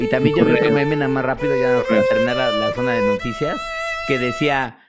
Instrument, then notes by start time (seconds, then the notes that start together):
violin
0.00 A4
1.38 B4
1.83 C5
2.28 D5
2.76 B4
3.19 E5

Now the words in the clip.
Y también yo vi otro meme nada más rápido, ya para terminar la, zona de noticias, que decía,